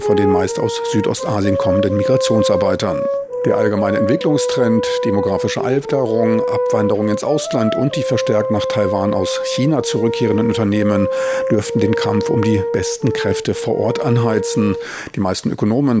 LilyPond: \new Staff \with { instrumentName = "horn" } { \time 4/4 \tempo 4 = 129 gis'4 ais'4. c''8 cis''4 | c''2 cis''4 b'4 | cis''4 b'2. | g'8 a'8 b'2 c''8 d''8 |
e''4 c''2.~ | c''4 ais'2 c''4~ | c''4 ais'2. | a'4 ais'2. | }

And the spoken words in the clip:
von den meist aus Südostasien den kommenden Migrationsarbeitern. Der allgemeine Entwicklungstrend, demografische Alterung, Abwanderung ins Ausland und die verstärkt nach Taiwan aus China zurückkehrenden Unternehmen dürften den Kampf um die besten Kräfte vor Ort anheizen. Die meisten Ökonomen